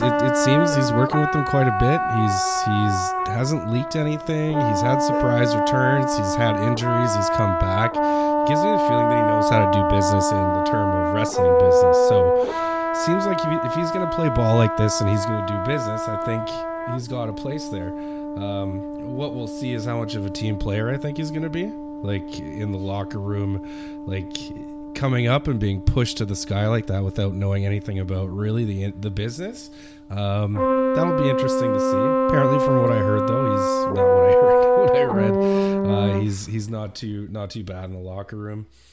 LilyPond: \new Staff \with { instrumentName = "trombone" } { \time 4/4 \tempo 4 = 53 d'4 fis'2 e'4 | d'2 e'4 d'4~ | d'2 b4 e'4~ | e'2. d'4~ |
d'1~ | d'1~ | d'2. c'4~ | c'2 b4 g4 | }